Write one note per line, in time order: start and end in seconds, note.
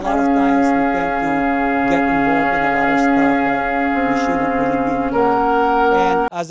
0.00 1.20 C#4
0.00 6.28 C#4
0.00 5.12 G#4
0.00 5.13 F5
1.23 2.40 C#3
2.40 3.90 C#4
3.93 5.12 C4
5.12 6.28 A#3
5.12 6.28 A#4
5.12 6.28 F#5